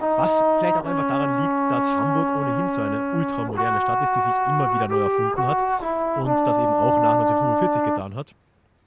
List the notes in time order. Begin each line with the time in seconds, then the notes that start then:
0.00 D#4
0.83 C#4
3.57 F#4
4.89 G4
5.36 F#4
5.80 E4
6.24 D4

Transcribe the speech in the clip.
Was vielleicht auch einfach daran liegt, dass Hamburg ohnehin so eine ultramoderne Stadt ist, die sich immer wieder neu erfunden hat und das eben auch nach 1945 getan hat.